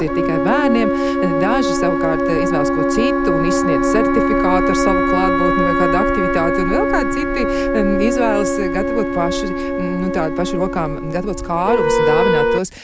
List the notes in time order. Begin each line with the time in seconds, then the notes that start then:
0.00 C#4 F4 C#5 G#5
11.65 A#3 B4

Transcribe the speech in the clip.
ir tikai bērniem. Daži savukārt eh, izvēlas ko citu un izsniedz certifikātu ar savu klātbūtni vai kādu aktivitāti, un vēl kādi citi um, izvēlas gatavot pašu, nu, tādu pašu rokām gatavot skārums un dāvināt tos.